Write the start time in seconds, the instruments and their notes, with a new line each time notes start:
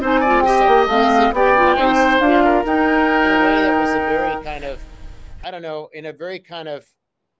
0.00 bassoon C4, clarinet D#4, oboe C5, flute G#5
0.20 clarinet F4, oboe D5
0.40 clarinet G4, oboe D#5, flute G5
0.67 bassoon A#3
0.86 bassoon A3, clarinet C4, flute F5
1.32 bassoon B3, clarinet G4, oboe D5, flute G5
1.56 clarinet F4
1.76 bassoon C4, clarinet D#4, oboe C5
2.19 bassoon D4, clarinet F4, flute F5
2.44 oboe A#4
2.64 bassoon D#4, clarinet D#4, flute G5